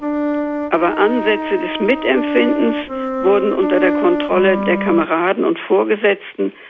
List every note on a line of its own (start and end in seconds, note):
0.00 0.71 D4
0.71 2.13 D#4
2.13 2.85 D4
2.88 3.59 C4
3.59 4.31 D4
4.31 5.03 G3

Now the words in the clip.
Aber Ansätze des Mitempfindens wurden unter der Kontrolle der Kameraden und Vorgesetzten